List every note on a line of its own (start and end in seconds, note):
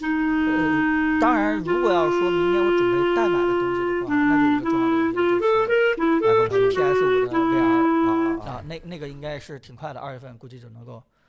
0.00 1.62 D#4
1.65 4.07 F4
4.07 4.61 D4
4.61 5.14 E4
5.14 5.40 F4
5.40 5.67 A4
5.68 5.95 A#4
5.97 6.20 E4
6.20 6.47 A4
6.51 6.73 G4
6.73 7.27 F#4
7.31 8.39 E4